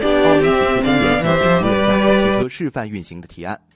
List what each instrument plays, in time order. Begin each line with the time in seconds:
0.00 cello B3, viola D4, violin G4 D5
0.39 cello C4, viola C4, violin E5
0.83 cello D3, violin D5 F5
1.00 viola B3
1.20 cello E3, viola G4, violin C5 E5
1.43 cello F3
1.61 cello G3, violin B4 D5